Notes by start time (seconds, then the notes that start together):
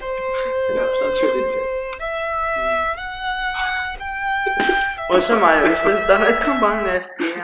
0.00 C5
1.99 E5
2.96 F#5
3.99 G5
4.97 E5